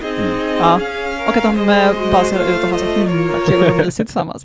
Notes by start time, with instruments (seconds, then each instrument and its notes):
0.00 cello C4, viola D#4, violin G#4 D#5
0.77 cello C#4, viola C#4, violin F5
1.17 violin A#4
1.52 cello G#3, viola G#4, violin C5 D#5
1.95 viola F#4
2.31 cello A3, viola F4, violin F5
2.72 violin D#5
3.06 cello A#3, violin A#4 C#5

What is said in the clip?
Mm. Ja. Och att de eh, bara ser ut att ha så himla kul och mysigt tillsammans.